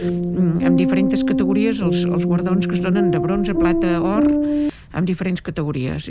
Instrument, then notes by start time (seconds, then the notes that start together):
tuba
0.00 F3
0.59 C4
1.81 F3
2.94 F4
3.53 E4
4.14 D4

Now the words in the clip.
amb diferents categories, els, els guardons que es donen de bronze, plata, or, amb diferents categories.